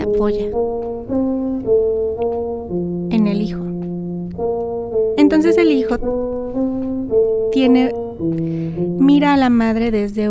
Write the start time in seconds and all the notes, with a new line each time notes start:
0.00 G#3
0.52 A#3
1.08 C4
1.65 A3
2.16 A#3
2.69 F3
4.38 A#3
4.91 A3
5.16 G3
5.43 A3
6.01 B3
6.53 C4
7.09 A3
7.63 A#3
8.19 E3
8.75 F3